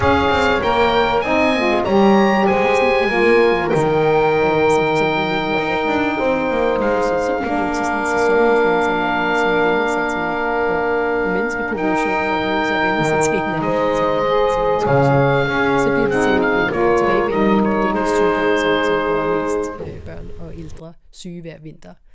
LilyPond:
<<
  \new Staff \with { instrumentName = "oboe" } { \time 4/4 \tempo 4 = 97 f''4 g''4 gis''4 ais''4 | gis''2 g''2~ | g''2. f''4~ | f''1~ |
f''2. g''4~ | g''2 dis''2 | f''2 fis''8 f''8 cis''4 | dis''8 cis''8 c''2. | }
  \new Staff \with { instrumentName = "horn" } { \time 4/4 cis''2 dis''4 cis''4 | c''4 ais'2.~ | ais'2 c''2 | ais'1~ |
ais'1~ | ais'2 c''2 | cis''4 gis'2 ais'4~ | ais'4 gis'2. | }
  \new Staff \with { instrumentName = "saxophone" } { \time 4/4 gis'4 ais'4 dis'8 f'8 g'4~ | g'4 f'4 dis'2~ | dis'1 | d'1~ |
d'2. dis'4~ | dis'2. gis'4~ | gis'4 cis'4 dis'4 f'4 | dis'1 | }
  \new Staff \with { instrumentName = "double bass" } { \time 4/4 cis'8 c'8 ais4 c'4 g4 | gis4 ais4 dis2~ | dis4 dis'8 d'8 c'8 ais8 gis4 | ais1~ |
ais2. dis'4~ | dis'4 dis4 gis2 | cis4 cis'4 c'4 ais8 gis8 | g4 gis2. | }
>>